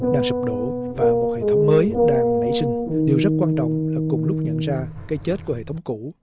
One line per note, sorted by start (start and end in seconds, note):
0.00 0.95 B3
0.98 1.40 A#3
1.40 1.87 G#3
1.94 2.86 A#3
2.86 4.77 D#3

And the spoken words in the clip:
đang sụp đổ và một hệ thống mới đang nảy sinh. Điều rất quan trọng là cùng lúc nhận ra cái chết của hệ thống cũ